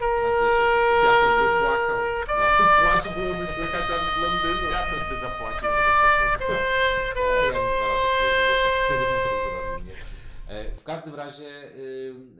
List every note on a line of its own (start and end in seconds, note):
0.00 2.25 A#4
2.27 3.02 D5
3.03 5.62 D#5
5.62 6.37 D5
6.40 7.15 C5
7.15 7.52 B4
7.53 9.78 C5